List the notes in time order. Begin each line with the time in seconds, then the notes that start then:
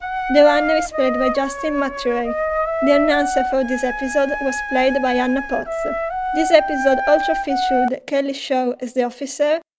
0.00 F#5
0.43 F5
0.91 D#5
1.34 C#5
2.23 D#5
2.66 E5
3.09 F#5
3.56 G#5
5.65 E5
6.09 F#5
6.57 G5
7.47 F#5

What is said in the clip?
The runner is played by Justin Maturey. The announcer for this episode was played by Anna Potts. This episode also featured Kelly Shaw as the officer